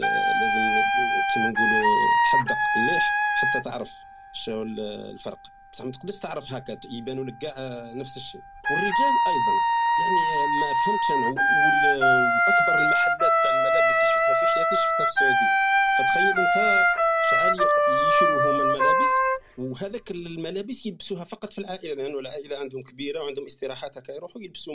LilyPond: \new Staff \with { instrumentName = "trumpet" } { \time 4/4 \tempo 4 = 99 g''2~ g''8 gis''8 ais''4 | gis''2 g''2~ | g''1~ | g''2~ g''16 gis''8 ais''4~ ais''16~ |
ais''2~ ais''8. g''4 f''16~ | f''4.~ f''16 e''2~ e''16~ | e''4 g''2 f''4 | e''4 d''2 c''4 | }